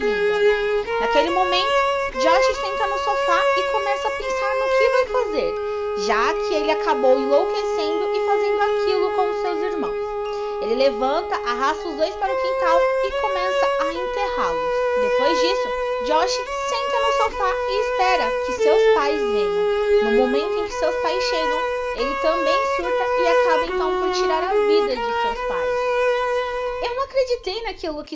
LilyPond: \new Staff \with { instrumentName = "violin" } { \time 4/4 \tempo 4 = 71 gis'4 ais'8 cis''4 c''8 cis''4~ | cis''4 c''4 gis'2~ | gis'1~ | gis'2~ gis'8 c''4 cis''8~ |
cis''8 b'2. cis''8~ | cis''8 b'4. a'8 gis'4.~ | gis'8 b'4. cis''4 b'4 | fis'4 gis'8 ais'8 b'2 | }